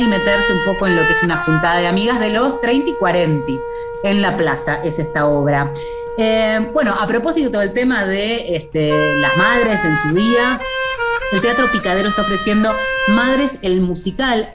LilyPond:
\new Staff \with { instrumentName = "oboe" } { \time 4/4 \tempo 4 = 142 ais'2 a'4 f'4 | ais'1~ | ais'1~ | ais'1~ |
ais'1~ | ais'4 c''2 gis'4 | cis''4 c''4 ais'8 c''8 d''4 | dis''2 c''2 | }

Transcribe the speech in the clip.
y meterse un poco en lo que es una juntada de amigas de los 30 y 40 en la plaza, es esta obra. Eh, bueno, a propósito del tema de este, las madres en su día, el Teatro Picadero está ofreciendo Madres el Musical.